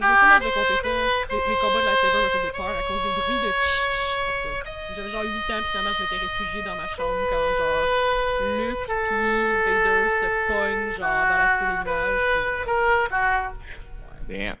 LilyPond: \new Staff \with { instrumentName = "oboe" } { \time 4/4 \tempo 4 = 142 g'4 c''4 b'4 c''4~ | c''2 cis''2~ | cis''2. dis''4~ | dis''1~ |
dis''8 b'2.~ b'8~ | b'4 a'2.~ | a'2 fis'2 | b'2 ais'4 fis'4 | }